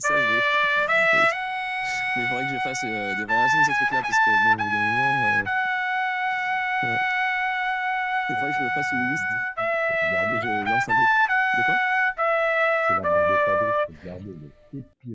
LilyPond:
\new Staff \with { instrumentName = "trumpet" } { \time 4/4 \tempo 4 = 138 d''2 e''4 fis''4~ | fis''2.~ fis''8 a''8~ | a''8 gis''8 a''16 gis''16 a''4 gis''4.~ | gis''8 fis''2.~ fis''8~ |
fis''1~ | fis''2 e''2 | fis''8 g''8 a''4 fis''2 | e''2 d''2 | }